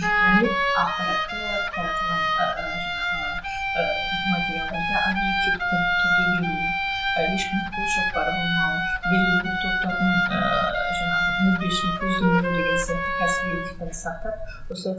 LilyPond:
\new Staff \with { instrumentName = "oboe" } { \time 4/4 \tempo 4 = 140 gis'4 cis''4 dis''4 f''4 | dis''2 f''2 | g''2. gis''4 | g''4 f''2 g''4~ |
g''2 gis''4 fis''4~ | fis''4 f''4 fis''4 f''4 | dis''4 f''2 dis''4 | cis''8 ais'8 c''4 cis''2 | }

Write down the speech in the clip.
Және ақпаратты таратылған ә, жаңағы ә, материалдарды объективті түрде беру ешкімнің қол шоқпары болмау белгілі бір топтардың ә, жаңағы мүддесін көздемеу деген сияқты кәсіби этиканы сақтап осылай